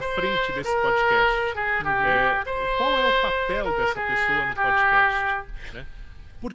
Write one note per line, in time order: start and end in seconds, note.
0.00 0.61 C5
0.64 1.55 A#4
1.55 1.84 G#4
1.84 2.45 G4
2.46 3.64 C5
3.64 3.94 A#4
3.95 4.55 G#4
4.55 5.46 G4